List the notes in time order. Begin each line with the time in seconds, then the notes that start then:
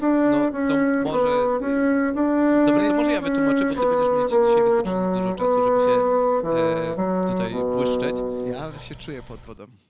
0.00 D4
0.52 C#4
1.11 B3
1.60 C#4
2.14 D4
3.20 C#4
3.75 B3
4.30 A#3
4.84 F#3
5.37 B3
6.42 E3
6.95 F#3
7.50 B2